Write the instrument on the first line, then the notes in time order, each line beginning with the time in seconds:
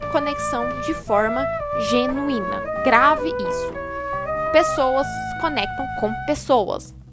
flute
0.00 D5
1.07 E5
1.59 D5
2.14 C#5
2.65 D#5
3.17 B4
3.73 C#5
4.26 D#5
4.76 F#5